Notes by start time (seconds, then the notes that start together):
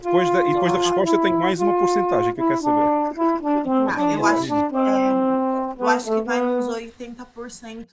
0.00 F4
1.01 E4
1.54 F4
2.34 E4
2.61 D4
3.14 E4
3.40 D4
3.65 C4
3.94 D4
4.18 E4
4.46 D4
4.70 C4
5.76 B3
6.03 A3
6.26 B3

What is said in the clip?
depois da, e depois da resposta tem mais uma porcentagem que eu quero saber. Ah, eu, acho, que- é, eu acho que vai nos 80%